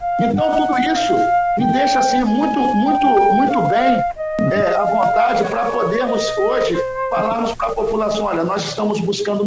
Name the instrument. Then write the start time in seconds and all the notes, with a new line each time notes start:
flute
0.00 F5
0.34 F#5
0.94 F5
1.59 G5
2.24 G#5
2.85 G5
3.49 F5
4.15 D#5
4.79 F5
5.42 C#5
6.06 D#5
6.72 C5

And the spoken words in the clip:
Então, tudo isso me deixa assim muito, muito, muito bem é, à vontade para podermos hoje falarmos para a população: olha, nós estamos buscando o